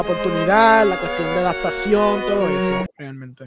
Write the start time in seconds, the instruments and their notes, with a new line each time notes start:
0.00 cello G#3, viola G#4, violin C5 D#5
0.49 cello C#4, violin C#5 F5
0.96 cello B3
1.42 cello A#3, viola F#4, violin F#5
1.93 cello B3, violin B4 D#5
2.38 cello F#3, violin A#4 C#5